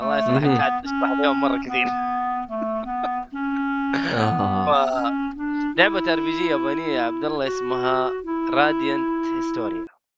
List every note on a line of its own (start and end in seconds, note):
0.00 0.41 A3
0.41 0.82 B3
0.82 1.64 C#4
1.66 2.47 B3
2.47 2.84 A3
2.84 3.25 B3
3.31 4.12 C#4
4.12 4.92 B3
4.92 5.33 C#4
5.35 5.74 D4
5.74 7.38 E4
7.43 8.23 F#4
8.23 9.87 E4